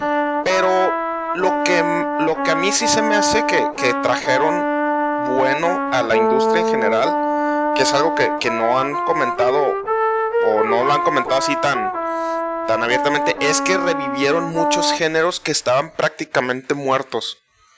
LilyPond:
\new Staff \with { instrumentName = "trombone" } { \time 4/4 \tempo 4 = 128 d'4 e'2 d'4~ | d'4 cis'4 d'2 | cis'4 d'2. | cis'4 a2 d'4~ |
d'2 e'4 f'4 | g'4 a'4 ais'8 a'16 g'16 f'4 | e'4 fis'8 e'2 d'8~ | d'8 cis'2~ cis'8 d'4 | }